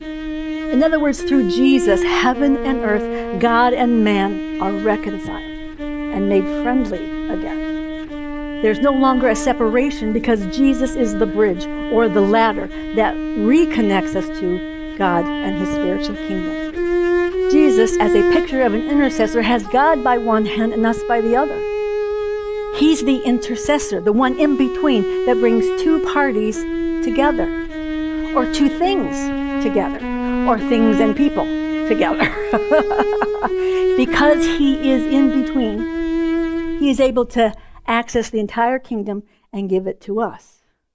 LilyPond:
\new Staff \with { instrumentName = "viola" } { \time 4/4 \tempo 4 = 52 dis'4 f'4 ais4 dis'4~ | dis'4 d'4 dis'4 d'4~ | d'4 dis'4 d'4 dis'4~ | dis'4 d'4 dis'8 f'8 fis'8 f'8 |
dis'4 gis'2.~ | gis'4 fis'2 e'4 | dis'4 cis'4 b8 cis'8 dis'4 | gis'4 fis'8 e'8 dis'4 e'4 | }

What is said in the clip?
In other words, through Jesus, heaven and earth, God and man are reconciled and made friendly again. There's no longer a separation because Jesus is the bridge or the ladder that reconnects us to God and his spiritual kingdom. Jesus, as a picture of an intercessor, has God by one hand and us by the other. He's the intercessor, the one in between that brings two parties together, or two things together, or things and people together. because he is in between, he is able to access the entire kingdom and give it to us.